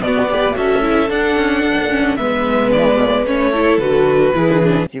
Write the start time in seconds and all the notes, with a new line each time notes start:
0.00 B3 F#4 D5
0.28 G4 B4
0.54 C#4 F#4 A4 E5
0.81 E4
1.09 D4 F#5
1.36 C#4
1.63 D4
1.90 C#4
2.16 G#3 B3 B4 E5
2.72 D5
3.26 A3 C#4 C#5
3.51 E4 A4
3.78 D3 F#4 B4
4.34 E3 E4 G#4
4.63 D4